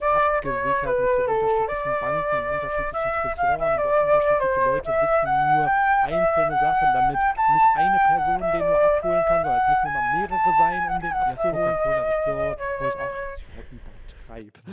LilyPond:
\new Staff \with { instrumentName = "flute" } { \time 4/4 \tempo 4 = 143 d''4 cis''4 b'4 a'4 | d''2. e''4 | f''8 e''8 d''4. c''4 e''8~ | e''8 fis''4 g''4 e''4 fis''8~ |
fis''4 g''8 a''4 g''4 fis''8 | e''8 d''4 e''4 fis''4 gis''8~ | gis''8 a''4 gis''8 fis''16 gis''16 fis''8 e''8 dis''8~ | dis''2 cis''2 | }